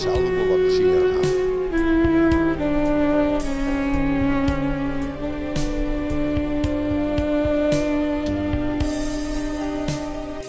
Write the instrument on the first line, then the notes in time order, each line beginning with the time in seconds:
viola
0.00 F#4
1.71 E4
2.58 D4
3.43 C#4
5.21 D4